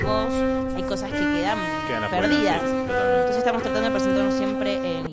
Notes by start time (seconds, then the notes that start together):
0.02 C4
1.10 D4
1.45 D#4
2.19 D4
2.56 C4
2.87 B3
3.60 C4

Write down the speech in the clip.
voz hay cosas que quedan, Quedan afuera, perdidas. sí, totalmente. Entonces estamos tratando de presentarnos siempre en